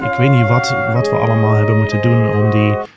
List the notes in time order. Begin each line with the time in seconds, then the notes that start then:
0.00 C#4 F4 C#5 F5
0.50 F#4
0.95 G#3 G#4 D#5
1.45 D#4
1.90 G#4 C5
2.39 F#4